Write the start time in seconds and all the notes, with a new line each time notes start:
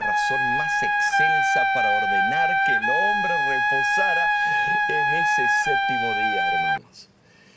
0.00 G#5
1.11 G5
2.80 G#5
5.63 G5